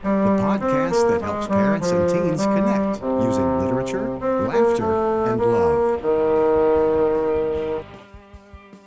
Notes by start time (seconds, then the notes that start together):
0.03 G3
0.60 C4
0.90 A#3
1.21 G#3
1.48 G3
1.80 F3
2.36 G3
3.00 C3
4.19 C4
4.51 A#3
4.79 A3
5.37 A#3
6.02 D#3